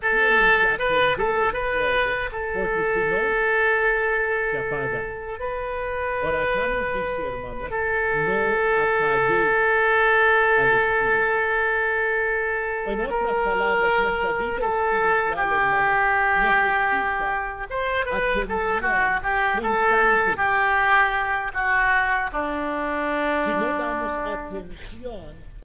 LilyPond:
\new Staff \with { instrumentName = "oboe" } { \time 4/4 \tempo 4 = 78 a'4 b'8 a'8 b'4 a'4~ | a'2. b'4~ | b'2 a'2~ | a'1~ |
a'4 ais'2 a'4 | g'2. c''8 b'8 | a'8 fis'8 g'8 a'4 g'4. | fis'4 d'2. | }